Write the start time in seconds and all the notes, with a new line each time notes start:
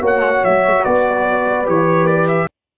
0.00 A#3 F#4 C#5 F#5
0.43 F#3 E5
0.83 B3 B4 D5
1.65 E3 G4 C#5
2.06 D5
2.27 E5